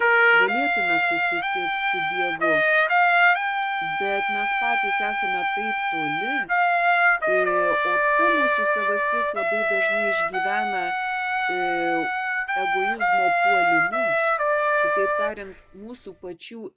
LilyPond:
\new Staff \with { instrumentName = "trumpet" } { \time 4/4 \tempo 4 = 125 ais'4 f''2 g''4~ | g''4 dis''4 f''4 g''4~ | g''1~ | g''4. f''4. dis''8 d''8~ |
d''2.~ d''8 e''8~ | e''4. fis''2~ fis''8~ | fis''2 g''4 f''4~ | f''4 e''4 d''2 | }